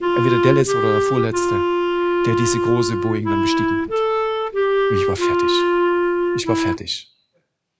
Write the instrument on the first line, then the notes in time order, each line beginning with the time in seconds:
clarinet
0.00 F4
0.64 G4
1.30 F4
3.23 E4
3.88 A4
4.52 G4
5.17 F4
6.43 E4